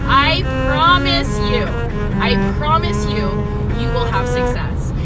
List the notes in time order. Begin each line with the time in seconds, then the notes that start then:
0.00 C#4
0.43 C4
0.83 C#4
1.24 G#3
1.68 A#3
1.90 G#3
2.12 G3
2.53 G#3
3.72 A#3
4.13 B3